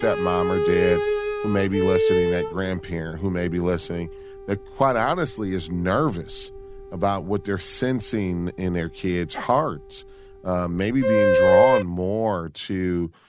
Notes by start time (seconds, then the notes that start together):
0.00 G#4
1.72 A4
2.52 G4
11.01 C5